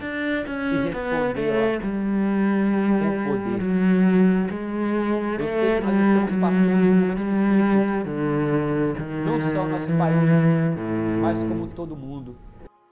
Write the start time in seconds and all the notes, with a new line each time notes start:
0.00 D4
0.46 C#4
0.92 B3
1.35 A3
1.82 G3
3.59 F#3
4.50 G#3
5.39 A3
5.81 G3
6.30 F#3
7.16 G3
8.04 D3
8.98 D#3
9.87 E3
10.76 A2